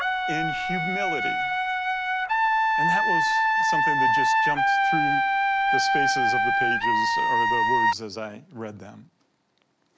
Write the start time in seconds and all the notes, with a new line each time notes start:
0.00 F#5
2.28 A5
4.55 G5
6.80 A#5